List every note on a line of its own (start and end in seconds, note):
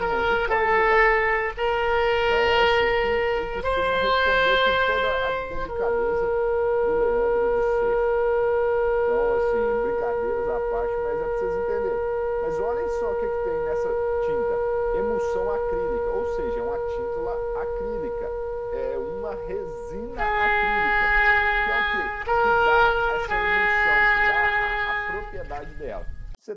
0.00 0.48 A#4
0.48 1.52 A4
1.57 3.63 A#4
3.63 5.68 C5
5.68 20.16 A#4
20.18 22.25 G#4
22.26 23.28 A#4
23.28 25.35 G#4